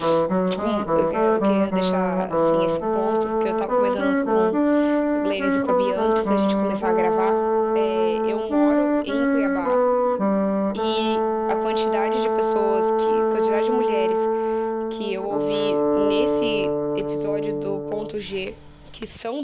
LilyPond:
\new Staff \with { instrumentName = "bassoon" } { \time 4/4 \tempo 4 = 106 e8 fis8 gis8 e8 a8 g8 fis4 | e4 a4. b8 cis'8 a8 | d'4. cis'8 b8 a8 g4 | a2. d'4 |
cis'4 b4 g4 a4~ | a1~ | a2. d4~ | d1 | }